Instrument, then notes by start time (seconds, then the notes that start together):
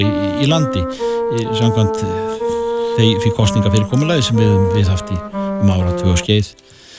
bassoon
0.00 D4
0.47 C4
0.98 A#3
1.42 A3
2.38 A#3
3.40 G3
3.88 G#3
4.33 A#3
4.82 G#3
5.31 G3
5.77 F3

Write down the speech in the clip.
í, í landi. Samkvæmt þeir fyrir kostninga fyrir komulæði sem við, við haft í um áratu og skeið.